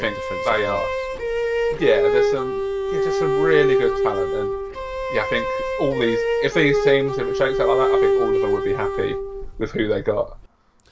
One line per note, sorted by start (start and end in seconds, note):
0.00 1.18 C5
1.19 1.78 A#4
1.79 2.35 G#4
2.35 4.71 G4
4.74 5.91 C5
5.91 6.50 A#4
6.51 7.07 G#4
7.07 9.43 G4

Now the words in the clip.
think they are. Yeah, there's some yeah, just some really good talent, and yeah, I think all these if these teams if it shakes out like that, I think all of them would be happy with who they got.